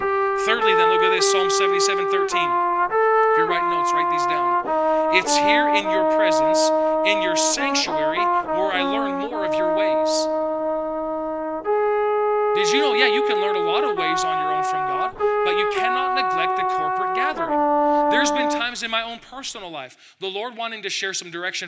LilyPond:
\new Staff \with { instrumentName = "trombone" } { \time 4/4 \tempo 4 = 103 g'4 a'4 g'2 | f'4 a'4 f'2 | dis'4 d'4 dis'2~ | dis'4 cis'8 dis'8 f'8 dis'8 cis'4 |
dis'1 | gis'1 | fis'2 gis'4 fis'4~ | fis'4.~ fis'16 e'16 d'2 | }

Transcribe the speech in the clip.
Thirdly, then, look at this Psalm 77 13. If you're writing notes, write these down. It's here in your presence, in your sanctuary, where I learn more of your ways. Did you know? Yeah, you can learn a lot of ways on your own from God, but you cannot neglect the corporate gathering. There's been times in my own personal life, the Lord wanting to share some direction